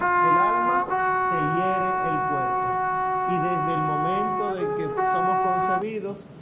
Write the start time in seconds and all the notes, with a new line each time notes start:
0.00 F4
0.89 F#4
4.56 G#4
4.96 F#4